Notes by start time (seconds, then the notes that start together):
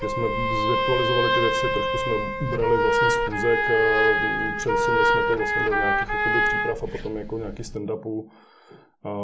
0.00 C5
2.61 A#4
3.31 G#4
4.67 A#4
5.38 G#4
5.70 G4
6.08 G#4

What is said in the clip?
že jsme zvirtualizovali ty věci, trošku jsme ubrali vlastně schůzek, přesunuli jsme to vlastně do nějakých jakoby příprav a potom jako nějaký stand-upů